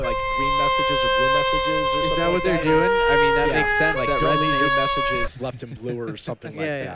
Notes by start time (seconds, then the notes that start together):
0.03 C5
2.65 A#4
3.53 G#4
3.95 C#5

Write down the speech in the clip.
Like green messages or blue messages or Is something that like what they're that? doing? I mean, that Yeah, makes sense. Like that don't resonates. leave your messages left in blue or something like Yeah, yeah.